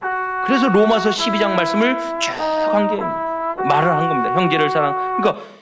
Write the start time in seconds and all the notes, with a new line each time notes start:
0.02 F#4
1.18 E4
2.38 D#4
3.00 E4
3.57 F#4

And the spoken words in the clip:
그래서 로마서 12장 말씀을 쭉 한 게 말을 한 겁니다. 형제를 사랑. 그러니까